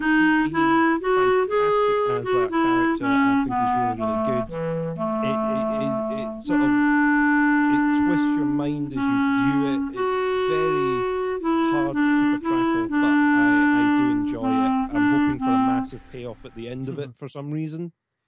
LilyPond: \new Staff \with { instrumentName = "clarinet" } { \time 4/4 \tempo 4 = 121 dis'4 e'4 fis'4 gis'4~ | gis'8 fis'8 e'4 cis'4 b4 | a4 e4 a2~ | a4 d'2.~ |
d'2 cis'2 | fis'2. e'4 | d'4 e'4 d'2~ | d'4 c'4 d'4 c'4 | }